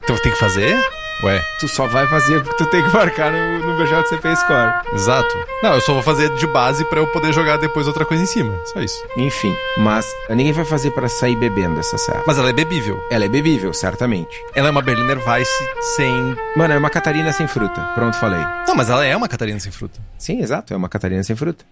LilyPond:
\new Staff \with { instrumentName = "oboe" } { \time 4/4 \tempo 4 = 99 ais'4 c''8 dis''4. d''4 | ais'4 a'4 ais'4 f'4 | ais'4 c''4 ais'2~ | ais'2. c''4~ |
c''4 ais'2.~ | ais'1 | dis''8 d''8 c''4 ais'4 a'4 | g'4 f'2. | }